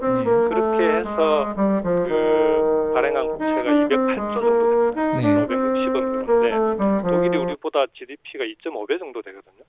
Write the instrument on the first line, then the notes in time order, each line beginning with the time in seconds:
bassoon
0.00 C4
0.24 A#3
0.50 A3
1.03 G#3
1.56 G3
1.83 F3
2.08 D#3
3.38 D#4
3.65 D4
3.89 C4
4.16 G#3
4.40 A#3
4.95 D#4
5.22 D4
5.47 C4
6.27 A#3
6.49 A3
6.78 G3
7.02 F3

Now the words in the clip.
네. 그렇게 해서 그 발행한 국채가 208조 정도 됩니다. 네. 560억 유로인데 독일이 우리보다 GDP가 2.5배 정도 되거든요.